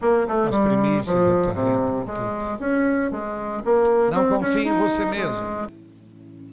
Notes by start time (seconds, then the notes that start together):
0.01 A#3
0.28 A3
0.50 G3
1.06 F3
1.54 C3
2.06 G#3
2.59 C#4
3.11 G#3
3.65 A#3
4.13 C4
4.40 C#4
4.64 D#4
5.16 G#3